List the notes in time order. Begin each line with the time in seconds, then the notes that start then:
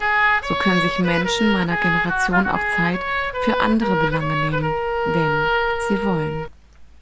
0.00 G#4
0.42 C#5
1.04 B4
1.24 A#4
1.69 G#4
2.08 F#4
2.31 F4
2.44 F#4
2.53 G#4
2.93 C#5
3.33 B4
3.80 A#4
4.11 B4
4.19 C#5
4.52 B4
4.61 A#4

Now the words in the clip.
So können sich Menschen meiner Generation auch Zeit für andere Belange nehmen, wenn sie wollen.